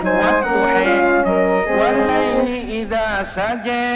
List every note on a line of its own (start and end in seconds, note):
0.00 0.22 F#3
0.00 0.41 D#4
0.00 0.44 C5
0.00 0.42 G#5
0.24 0.45 G#3
0.42 0.85 A#3
0.42 1.64 C#4
0.42 0.82 A#4
0.42 0.82 F#5
0.82 1.24 G#3
0.82 1.23 F4
0.82 1.24 F5
1.24 1.65 F#3
1.24 1.65 A#4
1.24 2.47 D#5
1.65 2.08 G#3
1.65 1.87 C4
1.65 2.47 G#4
1.87 2.04 C#4
2.04 2.48 G#2
2.04 2.24 D#4
2.30 2.50 C4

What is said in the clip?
Wadduhe. Wallayni idha.